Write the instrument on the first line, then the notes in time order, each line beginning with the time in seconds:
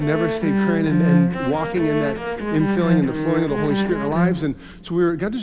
cello
0.00 A3
0.41 G3
0.89 F3
1.33 C4
1.54 A#3
1.78 A3
2.16 A#3
2.39 G#3
2.58 G3
2.81 F3
3.05 D#3
3.48 G#3
3.69 G3
3.89 G#3
4.14 F3